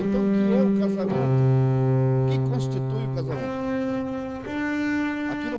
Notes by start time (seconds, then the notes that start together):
0.00 G3
1.11 C3
3.33 C4
4.45 D4